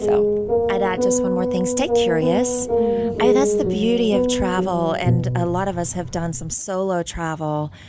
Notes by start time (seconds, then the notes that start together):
0.00 G#3
0.48 A#3
0.96 B3
1.87 A#3
2.20 B3
2.68 A#3
3.16 G#3
3.64 F#3
4.11 B3
4.56 F#3
5.05 B2